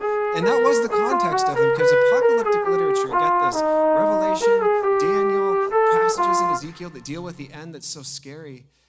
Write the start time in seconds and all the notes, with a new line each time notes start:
0.00 G#4
0.42 A#4
0.91 G#4
1.10 F4
1.31 F#4
1.55 A#4
1.78 B4
2.21 A#4
2.45 G#4
2.64 G4
3.12 F4
3.53 D#4
4.40 A#4
4.61 G#4
4.83 G4
5.70 A4
6.17 F4